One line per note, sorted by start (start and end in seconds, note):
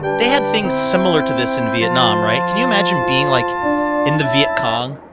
0.00 0.60 G3
0.00 0.61 D4
0.00 0.61 B4
0.00 1.80 G5
0.61 1.78 C4
0.61 1.80 E4
0.61 3.61 C5
1.78 2.98 F3
1.78 4.20 F4
1.78 4.80 A5
3.00 3.60 F4
3.61 4.21 D4
3.61 4.20 D5
4.20 4.80 C#4
4.20 4.80 E4
4.20 4.80 E5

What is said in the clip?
they had things similar to this in Vietnam, right? Can you imagine being like in the Viet Cong